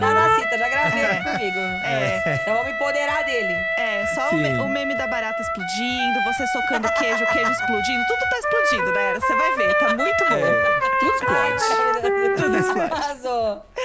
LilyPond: \new Staff \with { instrumentName = "trumpet" } { \time 4/4 \tempo 4 = 150 a'4 e''2 fis''4~ | fis''4 e''2.~ | e''1~ | e''2 fis''4 g''4 |
fis''4 e''2 fis''4~ | fis''4 d''4 b'4 c''4 | d''4 e''4 d''4 c''4 | b'4 a'4 g'4 fis'4 | }